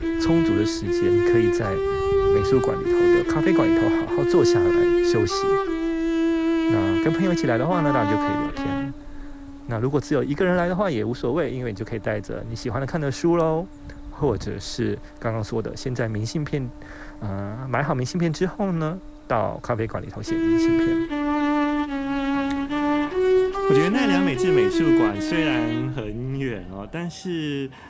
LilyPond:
\new Staff \with { instrumentName = "viola" } { \time 4/4 \tempo 4 = 74 e'4 f'4 g'4. f'8 | e'4 f'4. g'8 e'4~ | e'4. d'4 cis'8 d'4~ | d'1~ |
d'1~ | d'1~ | d'4 e'4 d'4 cis'4 | d'8 fis'8 g'8 cis'8 fis'8 e'8 dis'4 | }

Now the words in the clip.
充足的时间，可以在美术馆里头的咖啡馆里头好好坐下来休息。那跟朋友一起来的话呢，当然就可以聊天。那如果只有一个人来的话也无所谓，因为你就可以带着你喜欢的看的书喽，或者是刚刚说的，现在明信片，呃，买好明信片之后呢，到咖啡馆里头写明信片。我觉得奈良美智美术馆虽然很远哦，但是